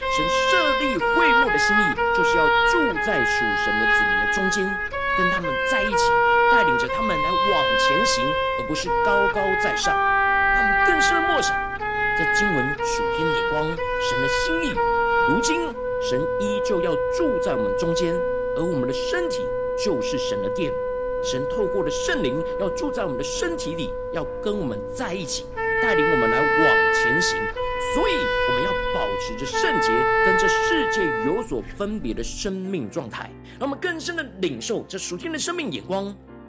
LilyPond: \new Staff \with { instrumentName = "oboe" } { \time 4/4 \tempo 4 = 61 c''4 ais'8 gis'8 ais'4 gis'4~ | gis'4 cis''8 c''8 ais'4 c''4~ | c''4 ais'8 gis'8 g'2 | gis'4 ais'4 b'4 ais'4 |
b'1~ | b'1~ | b'2 a'2 | b'2 a'2 | }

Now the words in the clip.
神设立会幕的心意，就是要住在属神的子民的中间，跟他们在一起，带领着他们来往前行，而不是高高在上。让我们更深的默想这经文属天的眼光，神的心意。如今，神依旧要住在我们中间，而我们的身体就是神的殿。神透过的圣灵要住在我们的身体里，要跟我们在一起。带领我们来往前行，所以我们要保持着圣洁，跟这世界有所分别的生命状态，让我们更深的领受这属天的生命眼光。